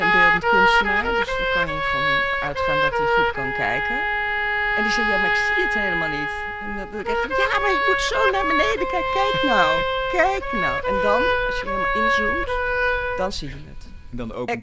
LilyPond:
\new Staff \with { instrumentName = "oboe" } { \time 4/4 \tempo 4 = 144 gis'4 ais'4 gis'8 ais'8 c''4 | cis''2 c''4 ais'4 | gis'1~ | gis'1~ |
gis'4 ais'8 c''8 cis''4. c''8 | cis''4 c''2.~ | c''4 cis''4 b'2 | cis''2 b'2 | }